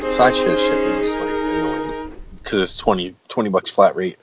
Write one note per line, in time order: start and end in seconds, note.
0.00 0.53 C4
0.00 2.04 D#4
0.00 2.03 G#4
0.00 1.03 C5
0.53 1.04 C#4
1.05 2.07 D#4
1.05 2.08 A#4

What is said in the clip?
sideshow shipping is like annoying because it's 20 20 bucks flat rate.